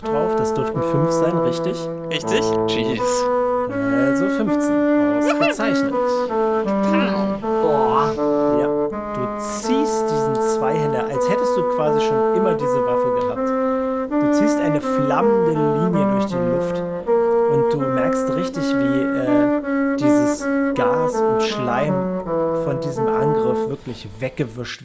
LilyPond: \new Staff \with { instrumentName = "bassoon" } { \time 4/4 \tempo 4 = 81 a4 e2 a,4 | b4 cis'4 d'4. cis'8 | b8 a8 g4 a4 d4 | gis4 a2 b4 |
a4 b4 c'4 d'4 | c'8 ais8 a8 g8 f4 ais4 | c'4 cis'4 d'8 cis'8 d'8 cis'8 | b8 a8 gis8 fis8 e4 a4 | }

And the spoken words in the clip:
drauf. Das dürften 5 sein, richtig? Richtig. Jeez. Also 15. Ausgezeichnet. Hm. Boah. Ja. Du ziehst diesen Zweihänder, als hättest du quasi schon immer diese Waffe gehabt. Du ziehst eine flammende Linie durch die Luft und du merkst richtig, wie äh, dieses Gas und Schleim von diesem Angriff wirklich weggewischt